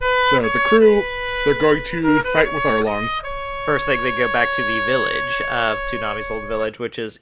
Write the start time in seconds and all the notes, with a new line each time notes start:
0.00 B4
0.42 C#5
0.80 B4
2.03 A#4
2.24 B4
2.44 C#5
2.85 D#5
3.23 C#5